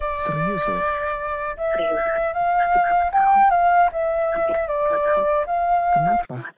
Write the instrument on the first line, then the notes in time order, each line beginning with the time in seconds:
flute
0.00 D5
1.56 E5
2.33 F5
3.12 G5
3.50 F5
3.92 E5
4.67 D5
5.45 F5